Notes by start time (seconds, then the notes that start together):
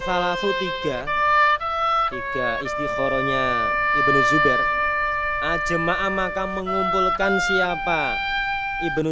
0.00 C5
1.06 D5
1.59 E5
2.11 C#5
2.64 D5
6.65 E5
7.19 F5
7.68 G5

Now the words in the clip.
salasu tiga? Tiga istikharahnya Ibnu Zubair. Ajma'a maka mengumpulkan siapa? Ibnu